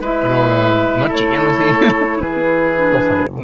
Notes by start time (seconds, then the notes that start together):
0.00 G#3 E4 B4 E5
1.08 A3 A4 C#5
2.19 E3 G#4 B4
2.76 D4